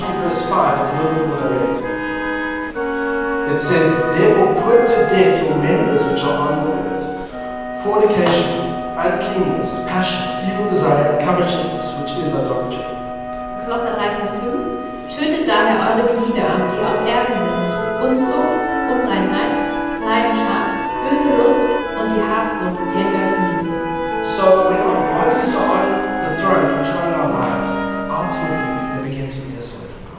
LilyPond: <<
  \new Staff \with { instrumentName = "flute" } { \time 4/4 \tempo 4 = 66 gis'4. ais'8 b'4 cis''4 | dis''4 f''4 fis''2 | dis''1~ | dis''1~ |
dis''4 b'4 dis''4 e''4 | fis''4 gis''4 a''2 | gis''4 a''4 gis''4 fis''4 | gis''8 fis''8 e''4 dis''2 | }
  \new Staff \with { instrumentName = "oboe" } { \time 4/4 dis'2 gis'4 fis'4~ | fis'4 gis'4 ais'2 | fis'1~ | fis'1~ |
fis'2 b'2 | a'4 b'4 cis''4 b'4~ | b'4 a'4 b'4. a'8 | gis'2 ais'4 gis'4 | }
  \new Staff \with { instrumentName = "clarinet" } { \time 4/4 b4. cis'8 dis'4 cis'4 | b2 cis'2 | b1~ | b1~ |
b2 fis'4 gis'4 | fis'8 e'2~ e'8 fis'4 | e'8 dis'8 e'2 dis'4~ | dis'4 cis'2 c'4 | }
  \new Staff \with { instrumentName = "bassoon" } { \time 4/4 gis2. ais4 | b4 gis4 fis2 | b,1~ | b,1~ |
b,4 b4. a8 gis8 a8 | b8 cis'8 d'4 cis'4 dis'4 | e'4 cis'4 b8 a8 b4 | c'4 cis'4 g4 gis4 | }
>>